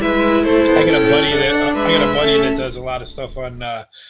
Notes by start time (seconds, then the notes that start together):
0.00 G#3 E4 B4 E5
0.43 A3 A4 C5
0.66 B3
0.87 C#4 G5
1.29 D4 F#5
1.73 G#3 B4 E5
2.18 A3 C#4 A4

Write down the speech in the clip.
Or in your I got a buddy house. that uh, I got a buddy that does a lot of stuff on uh,